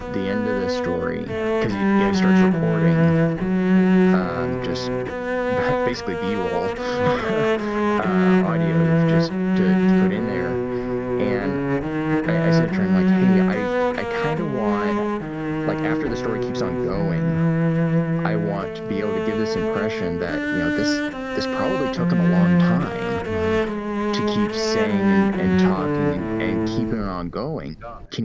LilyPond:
\new Staff \with { instrumentName = "cello" } { \time 4/4 \tempo 4 = 71 b4. a8 g8 fis8 e4 | fis4 b,4 b4 ais4 | b8 a8 gis8 fis8 e4 fis4 | b,4. cis8 dis8 e8 fis4 |
b8 ais8 gis4 dis4 b,4 | e2 a2 | d'4 c'4 f4 ais8 a8 | gis4 a8 g8 fis8 d8 a,4 | }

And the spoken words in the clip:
the end of the story, because he you know he starts recording um, just basically B-roll uh, audio to just to, to put in there, and I, I said to Trent like, hey, I I kind of want like after the story keeps on going, I want to be able to give this impression that you know this this probably took him a long time. Mhm. To keep saying and, and talking and, and keeping it on going. Can